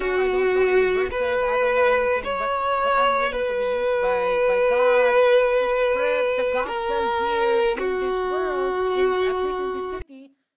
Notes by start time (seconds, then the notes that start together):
0.00 F#4
1.11 B4
2.24 C#5
3.32 B4
6.66 A#4
7.78 F#4